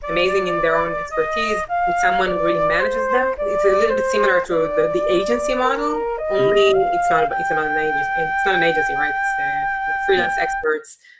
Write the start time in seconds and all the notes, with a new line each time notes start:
0.02 D5
1.10 D#5
1.68 F5
2.25 D5
2.79 C5
3.37 D5
3.88 C5
4.50 D5
5.62 A#4
6.17 D#5
6.73 F5
7.28 G5